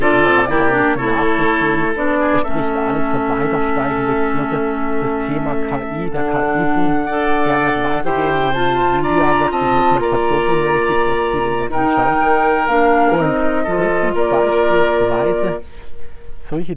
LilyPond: <<
  \new Staff \with { instrumentName = "flute" } { \time 4/4 \tempo 4 = 123 d''2 cis''2 | d''4 e''2.~ | e''1~ | e''8 fis''2.~ fis''8~ |
fis''8 g''4 a''4 ais''4 a''8~ | a''8 ais''2.~ ais''8 | g''2 f''4 dis''4~ | dis''4 d''2. | }
  \new Staff \with { instrumentName = "oboe" } { \time 4/4 a'4 g'4 a'2~ | a'8 gis'8 a'2.~ | a'1~ | a'2~ a'8 d''4.~ |
d''8 c''2 d''4 dis''8~ | dis''8 d''2.~ d''8 | ais'1 | a'4 ais'2. | }
  \new Staff \with { instrumentName = "clarinet" } { \time 4/4 f'4 e'8 d'8 e'2 | d'4 cis'2.~ | cis'1~ | cis'8 d'2 a'4.~ |
a'8 g'4 f'2~ f'8~ | f'1 | dis'2 d'4 dis'4 | f'1 | }
  \new Staff \with { instrumentName = "bassoon" } { \time 4/4 d'8 c'8 ais4 a2 | b4 a2.~ | a1~ | a8 d2 d'4.~ |
d'8 e'4 f'4 d'4 c'8~ | c'8 ais2.~ ais8 | dis'4 dis4 ais4 c'4 | f4 ais2. | }
>>